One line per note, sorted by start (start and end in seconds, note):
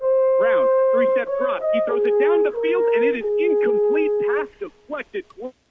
0.00 1.26 C5
1.26 1.58 C#5
1.60 1.88 D#5
1.88 2.52 G#4
2.53 3.17 A#4
3.20 4.47 G#4